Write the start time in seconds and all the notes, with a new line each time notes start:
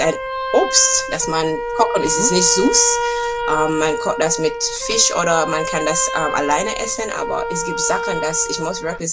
0.00 C5
1.19 A#4
4.79 C5
7.17 A#4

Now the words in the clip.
ein Obst, das man kochen. Mhm. Es ist mhm. nicht süß. Ähm, man kocht das mit Fisch oder man kann das ähm, alleine essen, aber es gibt Sachen, dass ich muss wirklich